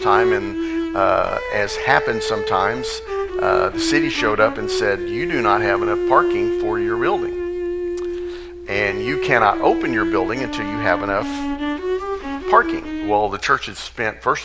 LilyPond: \new Staff \with { instrumentName = "viola" } { \time 4/4 \tempo 4 = 145 fis'4 e'2 b'4 | a'2.~ a'8 g'8 | fis'4 e'4 d'8 cis'8 fis'4 | f'1~ |
f'1~ | f'4 fis'2 e'4~ | e'4 d'2 cis'4 | d'8 fis'8 g'8 cis'8 fis'8 e'8 dis'4 | }